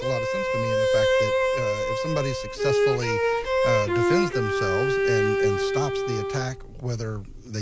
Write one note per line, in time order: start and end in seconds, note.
0.00 2.56 C5
2.56 2.99 G#4
3.00 3.43 A#4
3.45 3.87 C5
3.87 4.30 F4
4.31 6.47 G4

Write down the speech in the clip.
a lot of sense to me in the fact that uh, if somebody successfully uh, defends themselves and, and stops the attack, whether they